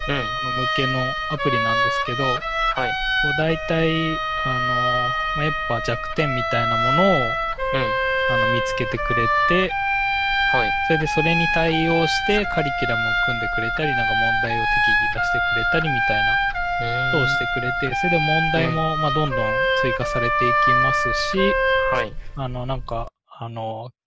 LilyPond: \new Staff \with { instrumentName = "oboe" } { \time 4/4 \tempo 4 = 87 dis''2 cis''4 dis''8 e''8 | fis''4 dis''2.~ | dis''4 e''2 c''4~ | c''4 d''4 g''2 |
gis''4 g''4 f''2 | g''4 gis''4 f''4 g''4 | f''2 g''4 dis''4 | c''4 d''2 c''4 | }